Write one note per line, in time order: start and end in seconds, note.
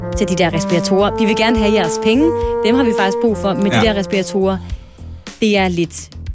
0.00 0.50 F3
0.50 1.06 G3
1.06 2.17 A3
2.17 3.28 A#3
3.30 4.41 F3